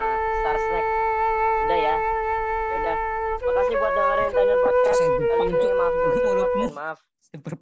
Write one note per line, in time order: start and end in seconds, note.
0.00 3.39 A4
3.41 3.71 B4
3.72 4.31 C#5
4.32 5.19 B4
5.19 5.49 A#4
5.51 6.69 B4